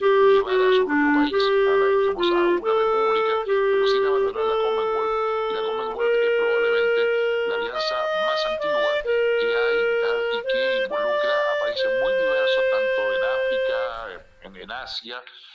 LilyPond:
\new Staff \with { instrumentName = "clarinet" } { \time 4/4 \tempo 4 = 138 g'4 fis'4 d'4 g'4~ | g'4 f'4 a'2 | g'2 a'2~ | a'4.~ a'16 ais'2~ ais'16~ |
ais'4.~ ais'16 dis''2 d''16~ | d''8. ais'2.~ ais'16 | c''4 d''2 c''4~ | c''1 | }